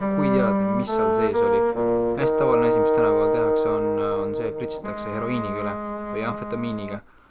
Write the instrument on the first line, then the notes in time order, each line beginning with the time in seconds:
bassoon
0.00 G3
0.86 A3
1.32 A#3
1.74 A#2
2.18 D#3
4.83 G#3